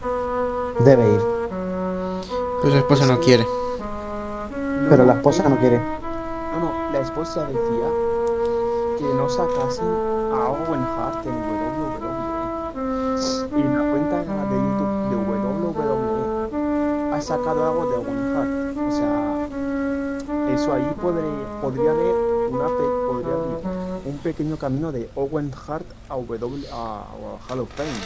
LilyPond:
\new Staff \with { instrumentName = "bassoon" } { \time 4/4 \tempo 4 = 80 b4 ais4 fis4 b4~ | b4 gis4 cis'4 dis'4 | e'2 ais2 | b4 a4 e'4 dis'4 |
e'4 c'4 d'4 g4~ | g4 a4 d'4 b4 | cis'4 d'4 cis'4 d'4 | gis4 ais4 b4 e8 fis8 | }